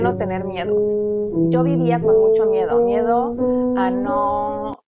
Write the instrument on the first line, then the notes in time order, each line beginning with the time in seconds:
tuba
0.00 F#3
0.63 G#3
1.32 E3
2.02 A3
2.68 A#3
3.37 B3
4.05 C#4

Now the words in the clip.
no tener miedo. Yo vivía con mucho miedo, miedo a no